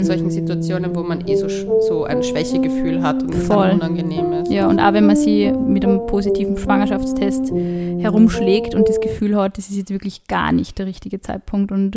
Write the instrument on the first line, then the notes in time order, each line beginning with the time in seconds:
tuba
0.00 E3
0.82 F3
1.26 G3
1.67 A3
2.09 B3
2.49 C4
3.31 F3
4.16 F4
4.59 E4
5.00 D4
5.43 C4
5.82 A#3
6.23 G3
6.66 C4
7.50 F3
8.33 A#3
8.75 A3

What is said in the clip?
in solchen Situationen, wo man eh so, so ein Schwächegefühl hat und es dann unangenehm ist. Ja, und auch wenn man sie mit einem positiven Schwangerschaftstest herumschlägt und das Gefühl hat, das ist jetzt wirklich gar nicht der richtige Zeitpunkt und